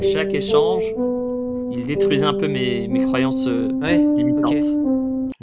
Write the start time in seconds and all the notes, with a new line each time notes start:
0.00 G3
0.48 A3
0.95 B3
1.94 G3
2.90 C4
3.87 D4
4.84 C4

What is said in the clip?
chaque échange, il détruisait un peu mes, mes croyances euh, Ouais. limitantes. Il